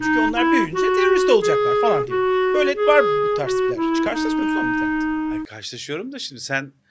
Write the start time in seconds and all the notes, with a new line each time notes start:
0.00 D#4
0.33 E4
0.72 F#4
1.38 G#4
2.07 F#4
2.73 G#4
3.42 F#4
3.74 E4
4.10 D#4